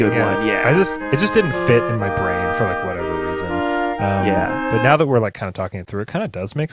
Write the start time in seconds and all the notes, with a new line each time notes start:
0.00 D#3 D#4 G4 A#4
0.98 G#3 G#4 C5
1.49 F3 F4 D5
1.96 D#3 A#3 G4 D#5
2.97 D#4 G4 A#4
3.46 D4 F4 F5
3.97 D#4 G5
4.45 C4 C5 G#5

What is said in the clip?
good yeah. one, yeah. I just it just didn't fit in my brain for like whatever reason. Um, Yeah. But now that we're like kind of talking it through, it kind of does make